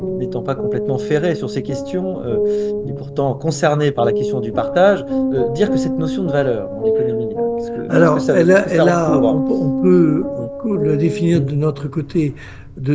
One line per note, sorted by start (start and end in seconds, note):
0.00 0.56 F#3
0.56 1.68 G#3
1.68 2.24 C#4
2.28 2.84 G#3
2.84 3.96 C#3
3.96 4.53 G#3
4.53 5.08 C#4
5.08 5.36 C4
5.37 5.65 A#3
5.66 6.23 C4
6.24 6.80 C#4
6.80 7.35 A3
7.35 7.91 A#3
7.91 8.47 C4
8.47 9.03 C#4
9.07 10.20 C4
10.20 10.74 C#4
10.74 11.30 G#3
11.34 11.90 C#3